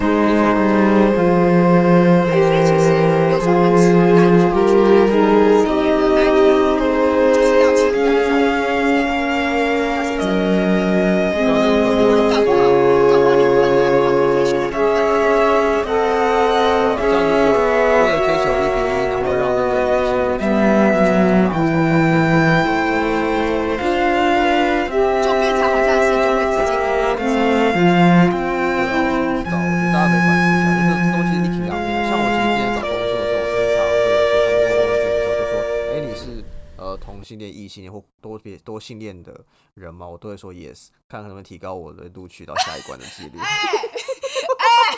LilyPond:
<<
  \new Staff \with { instrumentName = "violin" } { \time 4/4 \tempo 4 = 53 c''1 | ais'4 dis''4 c''4 f''4~ | f''4 dis''2 cis''4~ | cis''4 e''4 fis''4 e''4~ |
e''4 dis''4 e''4 g''4~ | g''4 f''4 e''2 | f''4 g''4 gis''2 | f''4 d''2. | }
  \new Staff \with { instrumentName = "viola" } { \time 4/4 gis'2 ais'4 gis'4 | g'8 gis'8 g'4 gis'2 | ais'2 gis'2~ | gis'4 cis''4 dis''4 cis''4~ |
cis''4 b'2. | c''4. b'8 c''2~ | c''1~ | c''4 ais'2. | }
  \new Staff \with { instrumentName = "saxophone" } { \time 4/4 dis'4 f'4 g'4 f'4~ | f'8 dis'2~ dis'8 cis'4~ | cis'2 c'4 f'4~ | f'4 gis'4 a'4 gis'4 |
fis'2 b4 e'4~ | e'4 f'4 g'2 | c'8 f'4 e'8 f'2~ | f'1 | }
  \new Staff \with { instrumentName = "cello" } { \time 4/4 gis8 g8 f4 e4 f4 | g4 c'2 cis'4 | ais4 fis4 gis4 cis4~ | cis4 cis'4 c'4 cis'8 b8 |
ais4 b4 g8 fis8 e4 | a4 d'4 c'4. ais8 | a8 f8 c'4 f2 | gis4 ais2. | }
>>